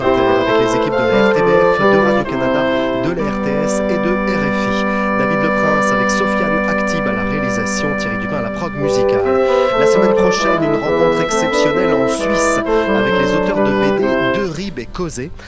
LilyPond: <<
  \new Staff \with { instrumentName = "oboe" } { \time 4/4 \tempo 4 = 133 c''2 f''4 d''4~ | d''4 c''2 d''4~ | d''1~ | d''1~ |
d''1~ | d''8 e''2 d''4 e''8~ | e''2. d''4 | c''2 b'4 c''4 | }
  \new Staff \with { instrumentName = "horn" } { \time 4/4 g'4 a'8 b'8 c''2 | b'4 g'2.~ | g'1~ | g'1~ |
g'2.~ g'8 b'8~ | b'8 c''2~ c''8 b'8 a'8 | gis'4 a'2 b'4 | a'2 g'2 | }
  \new Staff \with { instrumentName = "horn" } { \time 4/4 e'2 a'2 | g'8 f'8 e'2 b4~ | b1~ | b1~ |
b2.~ b8 g'8~ | g'4. a'4. e'4 | b4 c'8 d'8 e'2~ | e'4 d'2 e'4 | }
  \new Staff \with { instrumentName = "bassoon" } { \time 4/4 c'8 b8 a4. g8 f4 | g4 c2 g4~ | g1~ | g1~ |
g1~ | g8 c'8 b8 a8 g8 fis8 gis4 | e4 a8 b8 c'4 gis4 | a8 g8 fis4 g4 c4 | }
>>